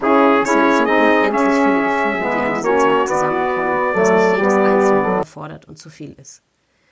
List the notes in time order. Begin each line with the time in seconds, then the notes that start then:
0.00 C#3 C#4 E4 G#4
0.44 C#4 E4 G#4 C#5
0.85 C4 D#4 D#5
1.29 C#4 E5
2.19 G#3 B3
2.62 A#3 C#4 F#4 C#5
3.06 B3 D5
3.93 F#3 A3 A4
4.37 G3 B3 G4
5.03 F#3 A4